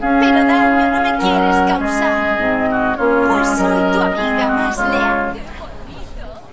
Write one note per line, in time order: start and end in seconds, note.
0.00 0.59 C#4
0.00 2.38 C#4
0.00 1.18 G#4
0.00 1.19 F5
0.59 1.18 C#3
1.18 1.78 F#3
1.18 1.77 A#4
1.18 1.78 F#5
1.78 2.37 G#3
1.78 2.68 G#4
1.78 2.96 D#5
2.37 2.97 G#2
2.37 2.96 C4
2.71 2.96 F#4
2.96 3.28 A#3
2.96 4.15 C#4
2.96 3.56 F4
2.96 3.55 C#5
3.29 3.57 G#3
3.56 4.16 F#3
3.56 4.16 A#4
3.56 4.74 D#5
4.16 4.75 G#3
4.16 4.71 C4
4.16 4.45 G#4
4.47 4.76 F#4
4.71 5.36 C#3
4.71 5.31 G#3
4.71 5.36 F4
4.71 5.34 C#5